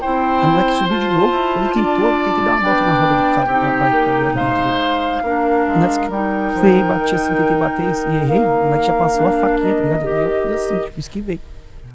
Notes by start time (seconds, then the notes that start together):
0.00 C4 E4 C5 G5
0.88 F4 A5
1.31 E4
1.74 D4 D5
2.60 B3 D4 G5
3.46 C4 D#4 G4
3.91 A#3
4.34 G#3 C5 F5
5.22 A#3 D4 A#4
5.67 G#3
6.09 G3 D#4 G5
6.53 F3
6.97 D#3
8.27 A#3 F5
9.12 D4
9.61 D#5
10.02 D#3 G4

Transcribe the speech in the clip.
Aí o moleque subiu de novo. Quando ele tentou, eu tentei dar uma bota na roda do, da bike, tá ligado? Da moto dele. E nessa que eu freiei, bati assim, tentei bater e errei, o moleque já passou a faquinha, tá ligado? E eu fiz assim, tipo, esquivei.